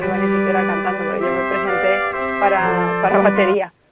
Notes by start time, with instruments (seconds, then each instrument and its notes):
0.00 double bass G3, trombone G4, trumpet B4 D5
1.19 double bass C4, trumpet C5 E5
1.65 double bass B3, trumpet D5 F5
2.12 double bass C4, trumpet C5 E5
2.60 double bass F3, trombone A4, trumpet D5
3.07 double bass G3, trombone G4, trumpet B4
3.34 trombone F4